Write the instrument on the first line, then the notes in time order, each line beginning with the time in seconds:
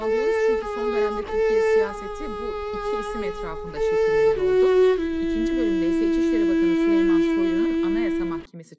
viola
0.00 A4
0.61 G#4
1.28 A4
1.86 G#4
3.76 A4
4.36 F#4
4.97 E4